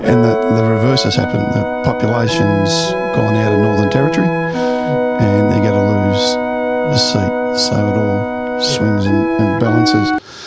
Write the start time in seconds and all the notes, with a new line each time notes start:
0.00 A3 E4 C#5 F#5
1.12 B3 D#4 B4
2.26 E3 E4 G#5
2.84 F#3
3.42 G#3
3.99 E3
4.52 B3 D#4 F#5
9.03 E4 G#5
9.63 D#4 F#4 F#5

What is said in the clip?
and the, the reverse has happened. The population's gone out of Northern Territory and they're going to lose a seat. So it all swings and, and balances.